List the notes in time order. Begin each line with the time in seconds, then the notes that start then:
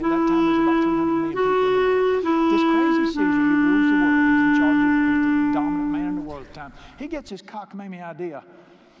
0.00 E4
1.33 F#4
2.22 E4
3.13 D4